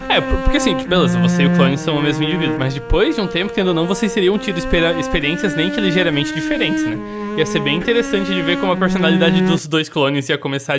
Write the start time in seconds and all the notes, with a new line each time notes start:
0.00 C4
0.86 F3
1.74 D#3
2.62 A#3
4.34 C4
5.22 D4
6.10 D#4
6.94 G#3
7.84 C#4
8.71 F#3